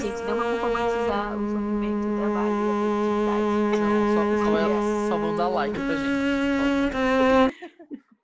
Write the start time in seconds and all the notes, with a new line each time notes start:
0.00 A#3
1.13 G#3
5.76 C#4
6.92 C4